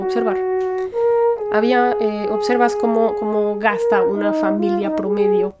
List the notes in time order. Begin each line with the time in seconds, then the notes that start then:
0.00 F#4
0.92 A#4
1.37 G#4
3.69 A#4
4.13 D#4
4.58 F4
4.81 D#4
5.03 G#4